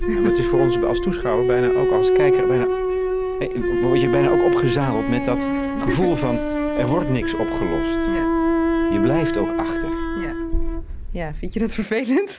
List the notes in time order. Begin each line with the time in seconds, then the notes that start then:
0.00 F4
1.21 F#4
3.60 F4
4.79 C#4
6.01 D4
7.19 E4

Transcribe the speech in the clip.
Ja, maar het is voor ons als toeschouwer bijna ook als kijker bijna hey, word je bijna ook opgezadeld met dat gevoel van er wordt niks opgelost. Ja, Je blijft ook achter. ja. Ja, vind je dat vervelend?